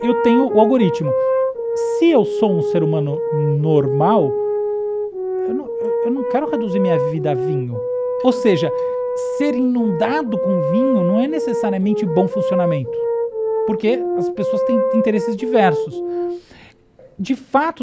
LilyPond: \new Staff \with { instrumentName = "horn" } { \time 4/4 \tempo 4 = 117 ais'4 gis'8 ais'8 c''4 ais'4 | gis'2 ais'4 gis'4~ | gis'2 fis'4 ais'4 | b'8 ais'8 b'4 fis'4 b'4~ |
b'2. ais'4 | c''2 ais'4 gis'8 ais'8 | c''4 ais'4 a'4 f'4 | c''4. ais'8 a'4 f'4 | }